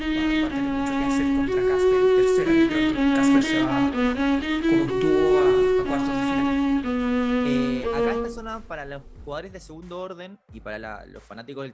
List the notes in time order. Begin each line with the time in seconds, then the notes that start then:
0.00 D#4
0.50 C#4
1.47 F#4
2.45 E4
2.69 D#4
2.94 C#4
3.43 D#4
3.67 C#4
3.93 B3
4.15 C#4
4.41 D#4
4.62 E4
4.89 F#4
5.85 C#4
6.83 B3
7.84 A#3